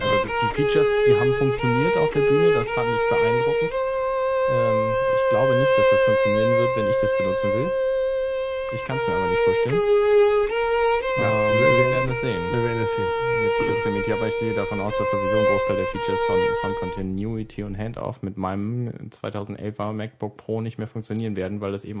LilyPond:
\new Staff \with { instrumentName = "violin" } { \time 4/4 \tempo 4 = 113 c''8 ais'8 gis'2 ais'4 | gis'4 ais'2 c''4~ | c''1~ | c''1~ |
c''8. ais'4. gis'4. ais'16~ | ais'8. c''2 ais'4~ ais'16~ | ais'1 | c''2 ais'2 | }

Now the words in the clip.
Also die Features, die haben funktioniert auf der Bühne, das fand ich beeindruckend. Ähm, ich glaube nicht, dass das funktionieren wird, wenn ich das benutzen will. Ich kann es mir aber nicht vorstellen. Ja, ähm, wir werden- werden es sehen. Wir werden es sehen. mit Yosemite, aber ich gehe davon aus, dass sowieso ein Großteil der Features von, von Continuity und Handoff mit meinem 2011er MacBook Pro nicht mehr funktionieren werden, weil das eben